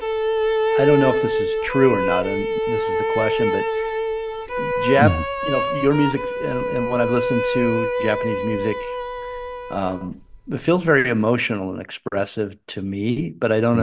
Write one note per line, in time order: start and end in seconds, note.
0.00 1.68 A4
1.68 2.23 B4
2.23 4.47 A4
4.48 5.04 B4
5.05 5.90 C#5
5.90 6.15 A#4
6.15 10.08 B4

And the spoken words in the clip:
I don't know if this is true or not, and this is the question, but Jap, Mhm. you know, your music, and, and when I've listened to Japanese music, um, it feels very emotional and expressive to me, but I don't Mhm.